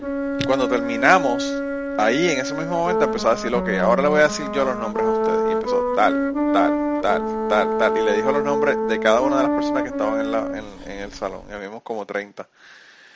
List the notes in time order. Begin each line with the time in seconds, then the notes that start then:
0.00 C#4
2.84 A3
3.15 G#3
3.52 F#3
4.24 G#3
4.93 A3
5.63 B3
5.98 C#4
6.33 D4
7.06 A3
9.18 D4
9.87 C#4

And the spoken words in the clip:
Cuando terminamos, ahí en ese mismo momento empezó a decir, ok, ahora le voy a decir yo los nombres a ustedes. Y empezó tal, tal, tal, tal, tal. Y le dijo los nombres de cada una de las personas que estaban en, la, en, en el salón. Y habíamos como 30.